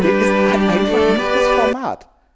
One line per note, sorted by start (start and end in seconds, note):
0.00 0.87 G3
0.00 1.17 D4
0.00 0.87 G4
0.00 0.57 B4
0.60 1.73 D5
0.87 1.16 A3
0.87 1.17 A4
1.17 1.73 B3
1.17 1.73 G4
1.17 1.73 B4